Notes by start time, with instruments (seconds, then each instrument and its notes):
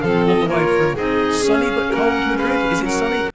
0.00 double bass F3, clarinet C4, violin A4, oboe F5
0.27 oboe D#5
0.46 double bass A#3, clarinet F4, violin A#4, oboe C#5
0.95 double bass C4, clarinet D#4, violin G#4, oboe D#5
1.42 clarinet C#4, double bass C#4, oboe F5
1.89 double bass A#3, violin A#4, oboe F#5
2.36 double bass G#3, violin B4, oboe F5
2.82 double bass F#3, violin A#4, oboe F#5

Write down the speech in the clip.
all the way from sunny but cold Madrid. Is it sunny?